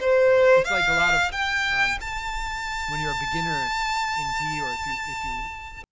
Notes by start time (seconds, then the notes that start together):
0.00 C5
0.64 F5
1.31 G5
2.00 A5